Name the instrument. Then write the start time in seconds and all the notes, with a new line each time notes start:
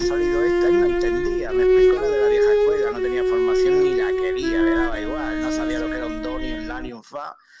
viola
0.00 F4
1.49 F#4
1.96 G#4
2.95 F#4
4.42 E4
4.92 D#4